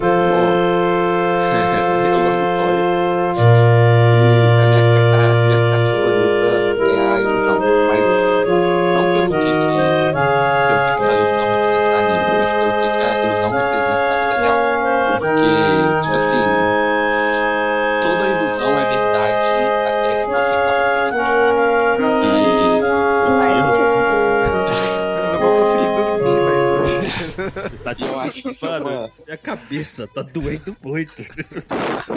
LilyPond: <<
  \new Staff \with { instrumentName = "clarinet" } { \time 4/4 \tempo 4 = 71 c''1 | d''1 | ais'4 c''4 cis''4 dis''4 | f''4 dis''2. |
f''2 g''4 gis''4~ | gis''2 dis''2 | f''4 fis''8 f''8 dis''4 f''4~ | f''4 dis''2 cis''4 | }
  \new Staff \with { instrumentName = "clarinet" } { \time 4/4 a'1 | ais'1~ | ais'4 gis'2 ais'8 c''8 | cis''4 c''2. |
cis''4. c''8 ais'4 c''4~ | c''1 | cis''4 ais'4. gis'4. | ais'2 gis'2 | }
  \new Staff \with { instrumentName = "saxophone" } { \time 4/4 f'1~ | f'1 | e'8 dis'4. f'4 fis'4 | gis'1~ |
gis'4 cis'4 dis'2~ | dis'2 gis'2~ | gis'4 cis'4 dis'4 cis'4~ | cis'2 c'4 f'4 | }
  \new Staff \with { instrumentName = "tuba" } { \time 4/4 f1 | ais,2. gis4 | g4 gis8 fis8 f4 dis4 | cis4 gis2. |
cis'4 ais4 dis4 gis4~ | gis1 | cis'4 ais4 c'4 cis'8 c'8 | ais8 gis8 fis4 gis4 cis4 | }
>>